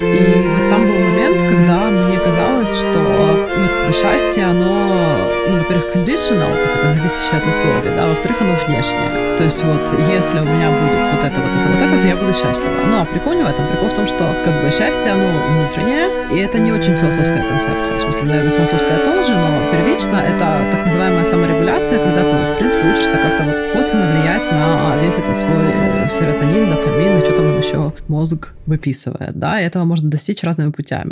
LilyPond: <<
  \new Staff \with { instrumentName = "violin" } { \time 4/4 \tempo 4 = 69 c''2 d''4 dis''4 | f''8 dis''8 d''2 dis''8 f''8 | fis''4 f''2 dis''4 | f''4 fis''4 dis''8 e''8 fis''4~ |
fis''2. g''4~ | g''4 fis''2 e''4~ | e''4 fis''4 g''4 fis''4~ | fis''4 e''4. d''4. | }
  \new Staff \with { instrumentName = "violin" } { \time 4/4 a'8 ais'8 c''4 ais'2 | c''4 ais'2 gis'4 | ais'8 b'8 gis'8 b'8 ais'8 gis'8 fis'4 | gis'4 ais'4 fis'4 b'4~ |
b'1 | cis''4 a'4 b'2 | a'1 | b'2 a'2 | }
  \new Staff \with { instrumentName = "viola" } { \time 4/4 f'2. g'4 | f'2. dis'4~ | dis'2 d'4 ais4 | b4 cis'4 b8 cis'8 dis'4~ |
dis'2. e'4~ | e'4 d'2. | cis'4 d'4 e'4 d'4~ | d'2 cis'4 fis'4 | }
  \new Staff \with { instrumentName = "cello" } { \time 4/4 f8 g8 a8 f8 ais8 a8 g4 | a4 ais2 b4 | ais8 gis8 ais4 ais,4 dis4 | gis4 fis4 b4 b,4~ |
b,2 b4 e4 | a4 d'8 cis'8 b8 a8 g4 | a4 d4 cis'4 d'8 cis'8 | b8 a8 g4 a4 d4 | }
>>